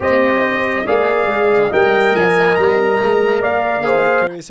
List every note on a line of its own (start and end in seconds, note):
0.00 0.86 C4
0.00 0.84 G4
0.00 0.85 C5
0.00 0.86 D#5
0.85 1.26 A#3
0.85 1.71 G#4
0.85 1.70 D5
0.85 1.72 F5
1.26 1.69 G#3
1.70 2.14 G3
1.70 3.83 A#4
1.70 3.41 D#5
1.70 2.15 G5
2.14 2.57 F3
2.14 2.55 G#5
2.55 3.01 G3
2.55 3.41 A#5
3.02 3.41 G#3
3.41 4.27 A#3
3.41 3.84 D5
3.41 4.27 F5
3.83 4.26 G#4
3.83 4.27 C5